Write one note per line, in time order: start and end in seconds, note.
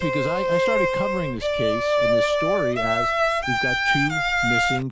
0.00 1.37 C5
1.40 2.75 D5
2.75 3.42 E5
3.42 4.09 G5
4.09 4.78 F5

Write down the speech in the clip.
Because I, I started covering this case and this story as we've got two missing